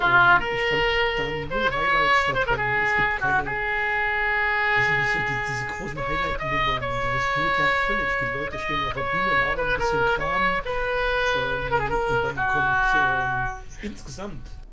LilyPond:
\new Staff \with { instrumentName = "oboe" } { \time 4/4 \tempo 4 = 141 f'4 ais'2~ ais'8 c''8 | cis''4. c''16 ais'16 gis'4. fis'8 | gis'1~ | gis'2 cis''4 dis''4 |
cis''1 | dis''4 cis''4. b'8 ais'4 | cis''4 b'2~ b'8 ais'16 gis'16 | ais'4 fis'2. | }